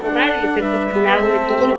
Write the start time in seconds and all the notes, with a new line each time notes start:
0.00 D4 A4 F#5
0.58 G3 B4 E5
0.91 B3
1.19 A3 C4 A4
1.48 G4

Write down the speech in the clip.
borrar el efecto acumulado de todo lo